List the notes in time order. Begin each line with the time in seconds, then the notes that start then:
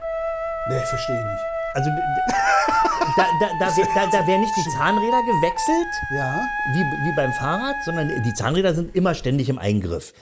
0.00 E5
1.74 F#5
2.31 G5
2.60 A5
2.90 A#5
3.48 A5
4.65 A#5
5.54 A5
5.80 G#5